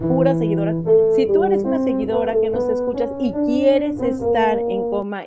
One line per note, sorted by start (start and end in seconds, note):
0.00 0.84 E3
0.85 1.27 A3
1.27 1.64 G3
1.64 2.06 C4
2.11 2.30 B3
2.30 2.51 A3
2.53 2.93 B3
2.93 3.33 C#4
3.33 3.96 D4
3.99 4.20 C4
4.20 5.02 A#3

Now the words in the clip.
puras seguidoras. Si tú eres una seguidora que nos escuchas y quieres estar en coma